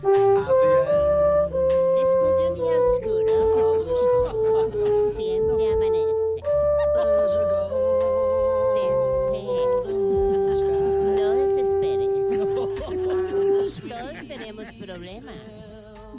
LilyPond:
\new Staff \with { instrumentName = "horn" } { \time 4/4 \tempo 4 = 140 g'4 c''4 d''4. c''8~ | c''2 b'4 a'4~ | a'4 b'4 a'4 gis'4 | a'2. d''4~ |
d''2 c''2~ | c''2 b'4 g'4~ | g'1~ | g'2 fis'4 g'4 | }